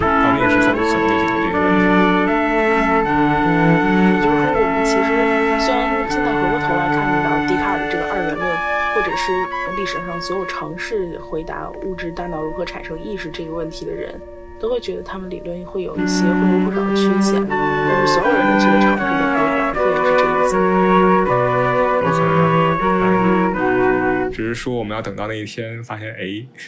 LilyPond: <<
  \new Staff \with { instrumentName = "trumpet" } { \time 4/4 \tempo 4 = 79 a'8 b'8 cis''4 d''4 e''4 | fis''2 e''2 | fis''2. gis''4 | ais''8 b''16 ais''2.~ ais''16~ |
ais''1~ | ais''2. a''4 | g''4 fis''8 e''8 d''4 cis''4 | d''4 cis''2 b'4 | }
  \new Staff \with { instrumentName = "flute" } { \time 4/4 e'4 a'2.~ | a'1~ | a'2. d''4 | cis''2 d''2~ |
d''1~ | d''2.~ d''8 c''8 | b'4 cis''4 b'4 ais'4 | b'2 ais'4 fis'4 | }
  \new Staff \with { instrumentName = "clarinet" } { \time 4/4 cis'8 d'8 e'4 d'4. cis'8 | d'2 cis'2 | d'2. f'4~ | f'1~ |
f'1~ | f'4 d'4 g'4 fis'4 | d'4 cis'4 fis'2~ | fis'4 g'4 fis'8 e'8 dis'4 | }
  \new Staff \with { instrumentName = "cello" } { \time 4/4 a2 fis4 a4 | d8 e8 fis8 d8 a2 | d2 d'4 ais4~ | ais1~ |
ais1~ | ais4 fis4 g4 d4 | cis'16 g8. ais4 b4 fis4 | b4 e4 fis4 b,4 | }
>>